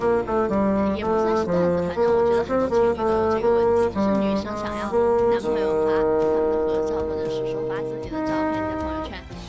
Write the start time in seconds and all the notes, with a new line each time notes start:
0.00 A#3
0.26 A3
0.48 G3
1.01 A3
1.45 F3
1.94 A#3
2.48 C4
2.69 A#3
2.96 A3
3.41 A#3
3.94 G3
4.43 G#3
4.90 A#3
5.42 D#3
8.10 D#4